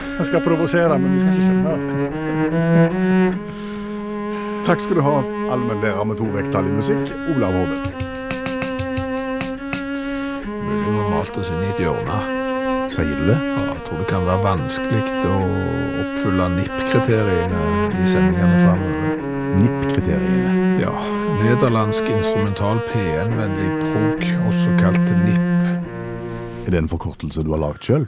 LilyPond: \new Staff \with { instrumentName = "cello" } { \time 4/4 \tempo 4 = 72 cis'4 fis4 cis8 dis8 e8 fis8 | gis2.~ gis8 cis8~ | cis8 cis'4 c'2 cis'8~ | cis'8 gis4 ais4 c'4 cis'8~ |
cis'8 ais4 c'4 cis'4. | c'8 ais8 gis8 fis8 f8 dis8 cis4 | fis4 gis4 a4 ais4 | dis4 f2 ais,4 | }